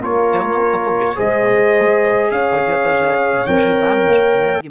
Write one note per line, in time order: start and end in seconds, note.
0.00 1.16 A#3
0.00 1.15 F4
0.00 1.15 A#4
0.00 1.19 C#5
1.15 2.31 G#3
1.15 3.46 G#4
1.15 2.31 C5
1.15 2.31 D#5
2.31 3.46 C#4
2.31 4.61 C#5
2.31 3.46 F5
3.46 4.06 C4
3.46 4.61 A#4
3.46 4.61 G5
4.07 4.61 A#3